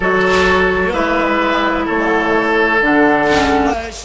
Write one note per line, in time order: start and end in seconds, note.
0.00 0.93 F#3
0.00 0.92 F#4
0.00 0.92 A4
0.00 0.92 C#5
0.92 1.87 G#3
0.92 2.79 E4
0.92 1.85 B4
0.92 1.86 E5
1.85 2.80 A3
1.85 3.72 A4
1.85 2.81 C#5
2.80 3.74 D3
2.80 3.28 D4
2.80 3.74 F#5
3.30 3.74 C#4